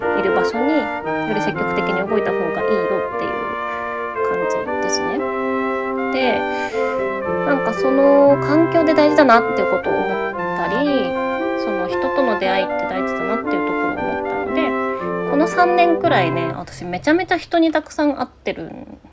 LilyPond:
<<
  \new Staff \with { instrumentName = "trumpet" } { \time 4/4 \tempo 4 = 116 ais'4 f''4 g''4 f''4 | dis''2 d''2 | c''4 d''4 e''4. f''8 | g''4 f''8 e''8 d''2 |
c''2 f''4 g''4 | a''4 g''2 a''4 | g''8 f''8 e''4 f''4 g''8 f''8 | e''4 d''2 c''4 | }
  \new Staff \with { instrumentName = "horn" } { \time 4/4 f'4 ais'2 a'4 | ais'4 c''4 ais'2 | c''4 g'2.~ | g'4 c''2 b'4 |
g'2 c''4 ais'4 | c''8 d''8 c''2. | d''4 c''8 ais'8 a'4 g'4~ | g'4 a'4 g'2 | }
  \new Staff \with { instrumentName = "trombone" } { \time 4/4 d'8 c'8 d'4 dis'8 d'8 c'4 | g'4 f'2.~ | f'8 dis'8 d'4 c'2 | d'4 c'4 a'4 g'8 f'8 |
e'4. d'8 c'4 d'8 e'8 | f'4 g'8 f'8 g'4 f'4 | d'4 g'4 f'4 d'4 | c'4. b16 a16 b4 e'4 | }
  \new Staff \with { instrumentName = "tuba" } { \time 4/4 ais8 a8 ais4 dis4 f4 | g4 a4 ais2 | a4 b4 c'2 | b4 a8 g8 f4 g4 |
c4 c'8 ais8 a4 g4 | f4 c'4 e'4 f'4 | b4 c'4 d'4 b4 | c'4 f4 g4 c4 | }
>>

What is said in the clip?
いる場所により積極的に動いた方がいいよっていう感じですね。でなんかその環境で大事だなっていうことを思ったりその人との出会いって大事だなっていうところを思ったので この3年くらいね私めちゃめちゃ人にたくさん会ってるん